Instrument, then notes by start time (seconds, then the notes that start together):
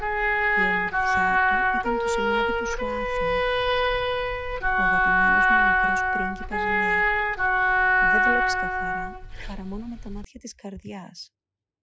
oboe
0.00 G#4
0.91 F#4
1.84 A#4
2.78 B4
4.60 F#4
6.50 G#4
7.37 F#4